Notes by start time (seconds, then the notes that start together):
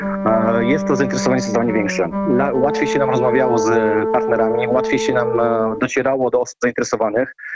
0.00 G3
1.65 F#3
2.10 G3
2.50 A3